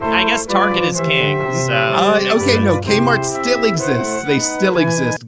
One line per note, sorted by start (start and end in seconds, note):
0.00 0.46 A3
0.00 0.46 E4
0.00 0.44 A4
0.00 0.48 C5
0.46 0.70 G3
0.46 0.95 F4
0.46 0.92 B4
0.46 0.96 D5
0.73 0.93 F3
0.92 1.17 E3
0.92 2.59 G4
0.92 2.34 C5
0.92 1.90 E5
1.17 1.41 D3
1.42 1.89 C3
1.89 2.36 G3
1.89 2.84 D5
2.36 2.84 G2
2.36 2.84 B4
2.59 2.83 F4
2.83 3.29 C3
2.83 4.25 E4
2.83 3.77 G4
2.83 3.33 C5
3.29 3.76 C4
3.29 3.80 E5
3.77 4.01 B3
3.77 4.24 C5
3.77 4.73 F#5
4.03 4.24 A3
4.24 4.71 B3
4.24 4.73 D#4
4.24 5.17 B4
4.73 5.17 E3
4.73 4.95 E4
4.73 5.17 G#5
4.95 5.17 D#4